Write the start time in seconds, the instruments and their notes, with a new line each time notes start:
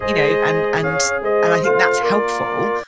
0.00 tuba G#3, trombone G#4, horn C5, trumpet D#5
0.80 tuba C#4, horn C#5, trumpet F5
1.21 tuba G#3, horn C5, trumpet D#5
1.63 tuba A3, trombone F4, trumpet F5
2.00 tuba A#3, horn A#4, trumpet D5